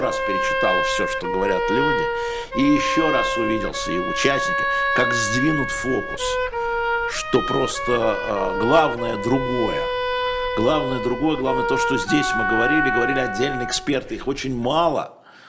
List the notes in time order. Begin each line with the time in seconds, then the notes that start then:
0.00 C5
1.22 A#4
2.51 C5
3.72 C#5
6.18 B4
6.51 A#4
7.12 D#5
7.73 C#5
8.00 B4
8.35 A#4
8.97 B4
11.45 A#4
12.06 F#4